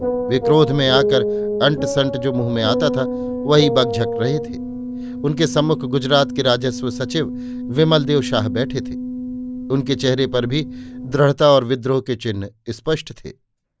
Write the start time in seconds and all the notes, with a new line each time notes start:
0.00 B3
0.40 A#3
0.87 G#3
1.77 C#4
2.63 B3
3.58 A#3
4.46 B3